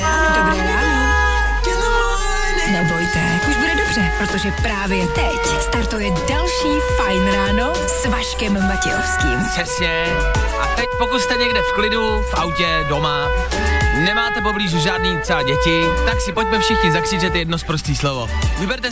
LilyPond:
\new Staff \with { instrumentName = "oboe" } { \time 4/4 \tempo 4 = 110 dis'4 gis'2 ais'4 | gis'1~ | gis'4 ais'2 b'4~ | b'2.~ b'8. fis'16~ |
fis'4.~ fis'16 b'4. cis''8 b'16~ | b'2~ b'8. cis''4 b'16~ | b'8. gis'2~ gis'16 a'4 | b'2 a'2 | }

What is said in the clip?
ráno. Dobré ráno. Nebojte, už bude dobře, protože právě teď startuje další Fajn ráno s Vaškem Matějovským. Přesně. A teď pokud jste někde v klidu, v autě, doma, nemáte poblíž žádný třeba děti, tak si pojďme všichni zakřičet jedno zprostý slovo. Vyberte